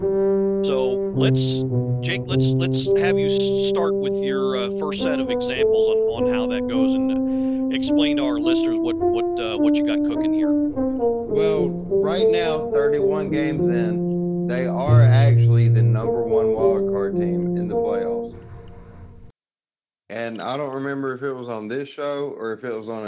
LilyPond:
\new Staff \with { instrumentName = "tuba" } { \time 4/4 \tempo 4 = 105 g2 c4 b,4 | c4 g2.~ | g8. c'8 b8 a4 b4 c'16~ | c'4.~ c'16 d'4 e'4 f'16~ |
f'8. d'4 dis'8 d'8 c'8 ais8 gis16~ | gis16 f8 g8 a8 ais8 a8 g8 dis8 f16~ | f2 ais,2 | ais8 a8 g4 f4 ais4 | }